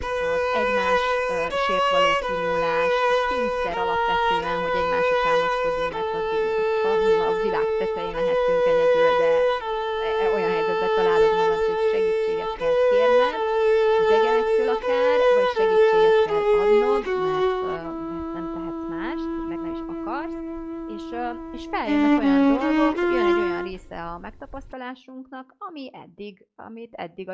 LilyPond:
\new Staff \with { instrumentName = "violin" } { \time 4/4 \tempo 4 = 81 b'2 cis''4 b'4~ | b'4 ais'4 b'2 | a'2. b'4~ | b'4 a'2.~ |
a'4 b'4 a'2 | b'4 a'4 gis'4 fis'4 | e'1~ | e'4. d'8 cis'8 dis'8 f'4 | }